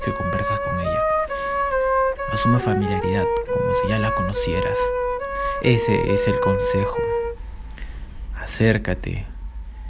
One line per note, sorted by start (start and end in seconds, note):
0.00 0.83 C#5
0.83 1.26 D#5
1.28 1.70 C#5
1.70 2.14 C5
2.17 2.57 C#5
2.57 2.79 F#4
2.80 3.00 G#4
3.00 3.44 A#4
3.46 3.87 B4
3.87 4.31 C#5
4.33 5.19 B4
5.19 5.62 C#5
5.63 6.06 A#4
6.06 6.92 B4
6.92 7.36 A#4